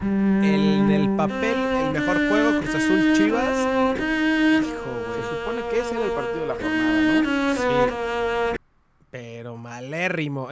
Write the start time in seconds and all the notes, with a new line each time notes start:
0.01 G3
1.29 C4
1.95 D4
2.65 D#4
3.29 C4
3.98 D#4
4.62 A#3
6.61 D#4
7.24 C#4
7.56 B3
7.89 A#3